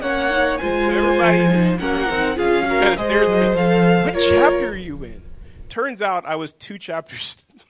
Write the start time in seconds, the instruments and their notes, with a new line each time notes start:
0.00 cello A#3, viola C#4, violin C#5 F#5
0.30 viola D#4
0.57 cello G#3, viola F4, violin C5 G#5
1.21 cello F3
1.48 viola D#4
1.78 cello A#3, viola C#4, violin A#4 F#5
2.09 cello C4, viola D#4
2.35 cello C#4, viola F4, violin G#4 F5
2.65 viola F#4, violin A#4
2.96 cello G#3, viola G#4, violin C5 D#5
3.26 cello F#3
3.54 cello F3, viola A4, violin F5
4.12 cello A#3, viola F4, violin A#4 C#5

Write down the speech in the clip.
And so everybody in the room just kind of stares at me. What chapter are you in? Turns out I was two chapters